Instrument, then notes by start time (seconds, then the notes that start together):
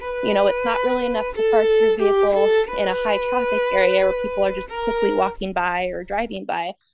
violin
0.00 B4
1.36 A4
1.99 G4
2.35 A4
2.67 B4
4.69 A#4